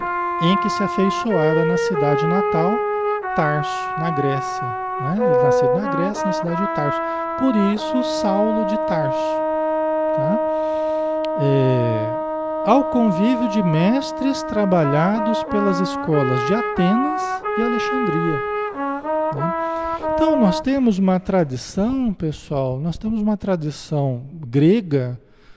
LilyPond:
\new Staff \with { instrumentName = "trombone" } { \time 4/4 \tempo 4 = 93 f'2 ais'4 gis'4~ | gis'4 fis'2. | b4 cis'8 dis'8 e'2 | dis'1~ |
dis'1~ | dis'2. e'8 dis'8 | cis'4 gis'4 fis'4 gis'4~ | gis'4 cis'8 dis'8 e'4 dis'4 | }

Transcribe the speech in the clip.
em que se afeiçoara na cidade natal, Tarso, na Grécia. Né? Ele nasceu na Grécia, na cidade de Tarso. Por isso, Saulo de Tarso. Tá? É, ao convívio de mestres trabalhados pelas escolas de Atenas e Alexandria. Né? Então, nós temos uma tradição, pessoal, nós temos uma tradição grega